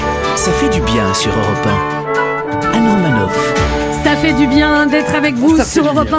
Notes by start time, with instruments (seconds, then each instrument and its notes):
0.00 tuba B3, trombone D4, horn F#4, trumpet D5
0.19 trombone E4, horn G4
0.39 tuba A3, trombone F#4, horn A4
0.80 trombone E4, trumpet C#5
1.21 tuba D3, trombone F#4, trumpet D5
2.03 tuba A3, trombone C#4, trumpet E5
2.44 tuba D3, trombone D4, trumpet F#5
2.67 tuba E3
2.84 tuba F#3
3.07 tuba D3
3.26 tuba A3, trumpet E5
3.47 trombone C#4
3.67 tuba D3, trombone D4, trumpet F#5
4.47 tuba D4
4.70 tuba C#4
4.88 tuba B3, horn B4, trumpet G#5